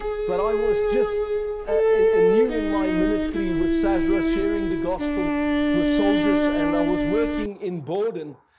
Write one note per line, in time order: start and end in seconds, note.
0.00 1.66 G#4
1.67 2.49 A4
2.49 3.32 D#4
3.33 4.98 E4
4.98 7.46 D4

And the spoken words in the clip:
but I was just uh, new in my ministry with SASRA, sharing the gospel with soldiers, and I was working in Bordon.